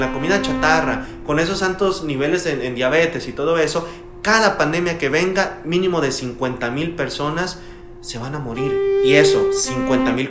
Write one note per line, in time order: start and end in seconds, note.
0.00 1.04 C4
1.04 8.54 F4
8.55 9.62 G4
9.65 10.17 C4